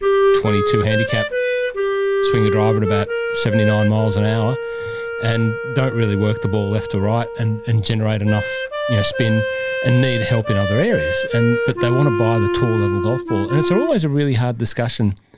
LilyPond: \new Staff \with { instrumentName = "clarinet" } { \time 4/4 \tempo 4 = 138 g'4 gis'4 c''8 d''8 b'4 | g'2~ g'8 a'8 ais'4 | c''4 ais'2.~ | ais'1~ |
ais'2. c''4 | d''4 c''2. | d''4 c''4 ais'4 f'4~ | f'2~ f'8 e'8 f'4 | }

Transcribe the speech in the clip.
22 handicap, swing a driver at about 79 miles an hour, and don't really work the ball left to right and, and generate enough you know spin and need help in other areas. And but they want to buy the tour level golf ball. And it's always a really hard discussion